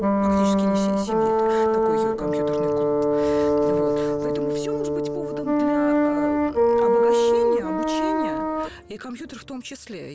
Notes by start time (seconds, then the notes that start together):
0.00 G3
1.06 A3
2.18 D3
5.43 D4
6.54 A#3
7.62 D#4